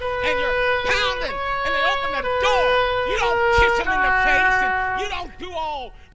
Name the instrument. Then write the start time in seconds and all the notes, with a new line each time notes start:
oboe
0.00 B4
1.27 C#5
2.23 B4
3.20 A#4
3.85 F#4